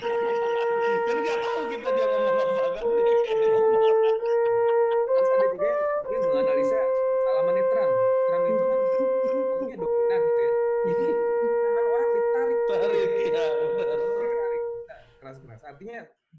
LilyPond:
\new Staff \with { instrumentName = "horn" } { \time 4/4 \tempo 4 = 129 ais'1 | c''2 ais'4 a'4~ | a'4 ais'2 c''4 | d''4 c''2.~ |
c''1~ | c''4 ais'2.~ | ais'1~ | ais'1 | }